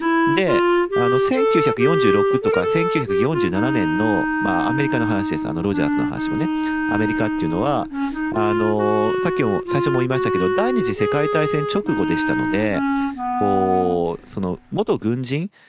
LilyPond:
\new Staff \with { instrumentName = "clarinet" } { \time 4/4 \tempo 4 = 137 e'4 f'4 g'4 a'4 | g'4. a'16 ais'16 a'4 g'8 f'8 | dis'1~ | dis'4 d'4 dis'2~ |
dis'2 cis'8 dis'8 f'4 | fis'2 f'4 fis'4~ | fis'4 gis'2 dis'4~ | dis'4 cis'4 b2 | }